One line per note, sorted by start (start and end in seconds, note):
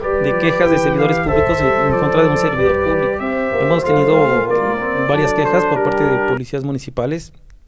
0.00 0.30 G3
0.00 1.27 G4
0.00 1.27 B4
0.00 0.64 D5
0.30 0.62 F3
0.64 1.29 E3
0.64 0.96 G5
0.98 1.28 F5
1.27 1.61 A3
1.27 2.55 A4
1.27 2.54 C5
1.27 1.92 E5
1.61 1.90 G3
1.90 2.54 F3
1.90 3.19 D5
2.55 3.19 G3
2.55 3.81 G4
2.55 3.19 B4
3.19 3.51 C4
3.19 4.47 C5
3.19 3.83 E5
3.51 3.83 A#3
3.81 4.47 A3
3.81 4.77 F4
3.81 4.49 F5
4.47 5.11 A#3
4.47 5.11 A#4
4.47 5.44 D5
4.79 5.11 C4
5.13 5.73 F#3
5.13 6.37 D4
5.13 5.75 A4
5.44 5.75 C5
5.73 6.37 G3
5.73 6.37 G4
5.73 6.37 A#4